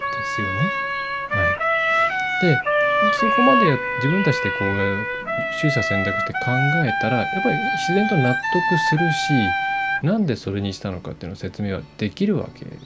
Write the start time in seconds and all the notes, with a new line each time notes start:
0.00 C#5
1.30 D5
1.59 E5
2.09 F#5
2.65 D5
3.18 C#5
3.67 B4
5.25 E5
6.33 F#5
6.86 G5
8.42 A5
8.96 G5